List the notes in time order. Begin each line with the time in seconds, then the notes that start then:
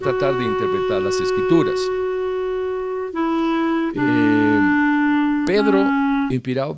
0.00 F#4
3.13 E4
3.95 D4
5.53 C#4